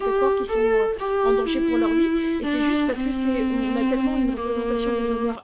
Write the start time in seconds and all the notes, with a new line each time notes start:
0.00 G4
0.48 A4
0.99 G4
1.45 E4
2.42 D4
2.94 C4
4.37 A#3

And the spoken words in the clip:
fait croire qu'ils sont en danger pour leur vie. Et c'est juste parce que c'est on, a tellement une représentation des hommes noirs